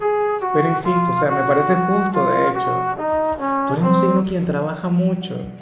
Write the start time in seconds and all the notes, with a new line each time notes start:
0.00 G#4
0.41 F#4
0.84 F4
1.29 F#4
2.13 F4
2.54 F#4
2.98 D#4
3.38 C#4
3.82 C4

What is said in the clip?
Pero insisto, o sea, me parece justo de hecho. Tú eres un signo quien trabaja mucho